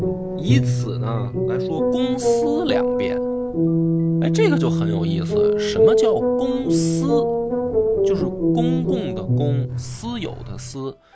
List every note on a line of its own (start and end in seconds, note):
0.00 0.44 F#3
0.48 1.34 B2
1.34 1.77 F#3
1.77 2.21 B3
2.21 2.66 A#3
2.67 3.53 B3
3.53 5.29 E3
5.29 5.74 G#3
5.75 6.19 A3
6.19 6.63 B3
6.65 7.08 E3
7.08 7.50 A#3
7.50 7.72 B3
7.73 7.95 A3
7.96 8.18 G3
8.19 8.39 F#3
8.39 8.83 E3
8.85 9.27 F#3
9.27 9.71 B2